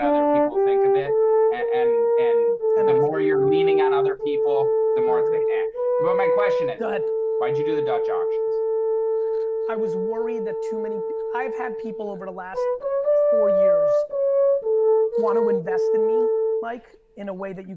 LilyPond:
\new Staff \with { instrumentName = "horn" } { \time 4/4 \tempo 4 = 115 d'4 g'4 a'4 ais'4~ | ais'4 a'4 g'2 | a'2. b'4~ | b'4 a'2.~ |
a'1~ | a'1 | b'8 cis''8 d''2 cis''4 | a'4 ais'4 a'2 | }